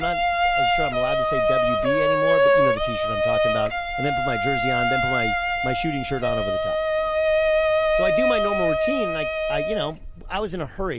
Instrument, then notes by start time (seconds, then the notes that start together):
violin
0.00 F5
0.92 D#5
1.84 C#5
2.76 D#5
3.70 F5
6.21 D#5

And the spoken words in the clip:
not uh, sure I'm allowed to say WB anymore, but you know the t-shirt I'm talking about. And then put my jersey on, then put my my shooting shirt on over the top. So I do my normal routine, and I, I you know, I was in a hurry